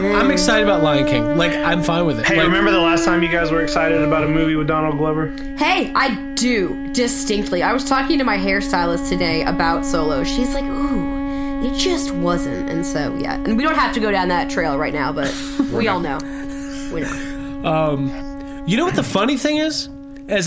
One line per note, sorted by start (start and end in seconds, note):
0.00 2.26 D4
2.26 3.39 E4
3.39 4.52 D4
4.53 20.37 C#4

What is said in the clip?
I'm excited about Lion King. Like I'm fine with it. Hey, Like, remember the last time you guys were excited about a movie with Donald Glover? Hey, I do distinctly. I was talking to my hairstylist today about Solo. She's like, "Ooh, it just wasn't." And so, yeah, and we don't have to go down that trail right now, but we all know. We know. You know what the funny thing is? As